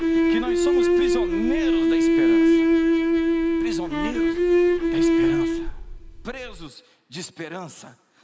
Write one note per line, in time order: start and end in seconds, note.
0.00 0.43 E4
0.45 1.29 F4
1.29 3.90 E4
3.90 4.12 D4
4.14 4.35 E4
4.35 4.79 F4
4.80 5.67 E4